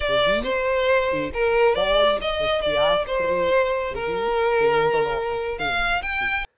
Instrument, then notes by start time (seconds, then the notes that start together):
violin
0.00 D5
0.43 C5
1.33 A#4
1.75 D5
2.21 D#5
2.61 D5
3.06 C5
3.94 A#4
5.58 F5
6.02 G5